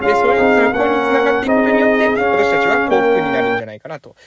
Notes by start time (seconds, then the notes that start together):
0.00 C#4 F4 G#4 F5
0.37 C4 D#4
0.71 A#3 C#4 A#4 F#5
1.45 C4 D#4 G#4 D#5
2.16 C#4 F5
2.88 A#3 A#4 G5